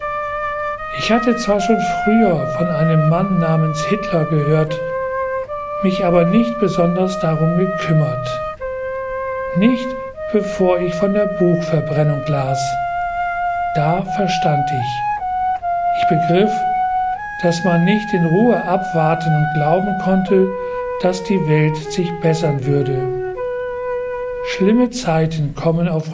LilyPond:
\new Staff \with { instrumentName = "flute" } { \time 4/4 \tempo 4 = 77 d''4 dis''4 f''4 dis''4 | d''2 c''4 d''4~ | d''4 dis''2 c''4~ | c''4 dis''2. |
f''2 fis''4 gis''8 fis''8 | f''4 fis''4 gis''2 | fis''2 b'4 ais'4 | gis'4 fis'4 b'2 | }